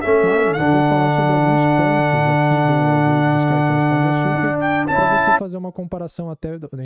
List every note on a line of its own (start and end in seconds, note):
0.00 0.58 A3
0.00 0.57 C#4
0.00 5.39 A4
0.00 0.53 E5
0.53 4.34 D3
0.53 4.90 D4
0.53 4.58 F#5
4.34 4.88 D4
4.59 4.86 G5
4.87 5.39 C#4
4.87 5.39 E4
4.87 5.39 A5